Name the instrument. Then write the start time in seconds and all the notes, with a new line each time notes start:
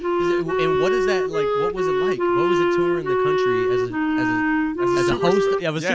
clarinet
0.00 F4
0.45 F#4
1.29 G#4
1.73 F#4
2.16 F4
3.02 F#4
3.88 D#4
4.74 F4
5.17 G4